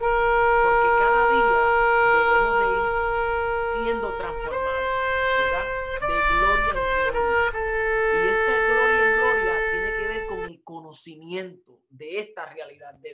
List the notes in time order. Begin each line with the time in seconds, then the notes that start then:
0.00 A#4
4.51 C5
6.00 D5
6.74 C5
7.13 A#4
7.53 A4